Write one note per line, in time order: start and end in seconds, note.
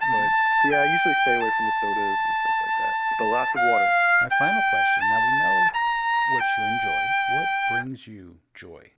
0.00 0.71 A5
0.71 1.41 G5
1.41 3.55 A5
3.55 4.27 F5
4.30 5.00 G5
5.00 5.71 A5
5.73 6.40 A#5
6.40 7.82 G5